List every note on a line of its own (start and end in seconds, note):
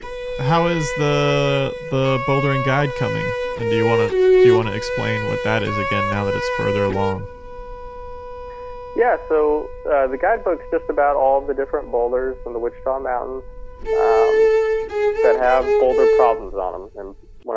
0.02 2.04 B4
2.04 2.81 C#5
2.81 3.58 B4
3.59 4.09 A#4
4.09 4.61 F#4
4.63 5.65 B4
5.66 6.13 C#5
6.13 6.90 B4
6.93 7.17 A#4
7.17 13.83 B4
13.85 14.87 A4
14.89 15.14 G#4
15.14 15.40 A4
15.43 15.61 B4
15.61 15.87 G#4
15.89 16.40 A4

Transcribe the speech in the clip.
how is the the bouldering guide coming? And do you want to do you want to explain what that is again now that it's further along? Yeah, so uh, the guidebook's just about all the different boulders in the Wichita Mountains um, that have boulder problems on them. And when